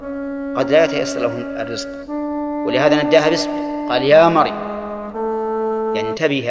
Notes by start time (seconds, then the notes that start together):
0.00 C#4
2.06 D4
4.10 G#3
5.12 A3